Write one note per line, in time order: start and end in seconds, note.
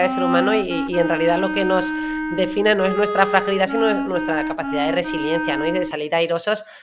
0.00 0.65 C4
0.66 0.89 C#4
0.90 2.72 D#4
2.75 3.64 G#4
3.64 4.09 C#4
4.09 4.55 D#4
4.58 5.00 C#4
5.00 5.91 D#4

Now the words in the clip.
del ser humano y, en realidad lo que nos define no es nuestra fragilidad, sino nuestra capacidad de resiliencia, ¿no? Y de salir airosos